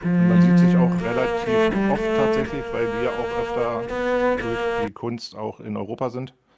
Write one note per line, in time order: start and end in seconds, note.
0.03 0.99 F3
0.99 1.46 A#3
1.46 1.71 A3
1.73 1.96 G3
1.96 2.45 A3
2.45 3.89 A#3
3.89 4.38 B3
4.41 4.88 A#3